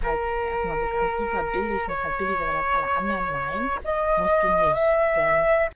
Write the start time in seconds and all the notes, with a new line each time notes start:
0.03 A#4
1.88 C#5
3.84 D#5
4.73 E5